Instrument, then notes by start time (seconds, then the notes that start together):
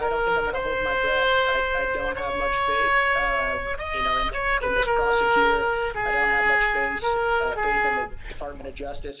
oboe
0.00 A#4
0.53 C5
2.15 C#5
3.77 D#5
4.33 C#5
4.61 B4
4.86 A#4
5.94 G#4
7.02 A#4
7.56 G#4